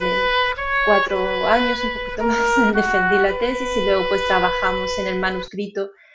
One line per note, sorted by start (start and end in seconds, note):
0.00 0.55 B4
0.56 1.09 C#5
1.09 2.18 B4
2.19 2.73 A#4
2.73 3.27 F#4
3.27 5.45 B4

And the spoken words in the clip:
de cuatro años, un poquito más, defendí la tesis y luego pues trabajamos en el manuscrito